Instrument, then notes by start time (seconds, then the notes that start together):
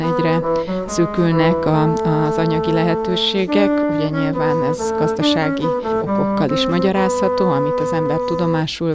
bassoon
0.01 B3
0.41 E3
0.66 F#3
0.86 G#3
1.29 E3
1.71 A3
3.46 D4
4.11 C#4
4.32 B3
4.77 A3
5.18 D4
5.39 C#4
5.60 B3
5.82 A3
6.05 G3
6.47 C4
6.93 B3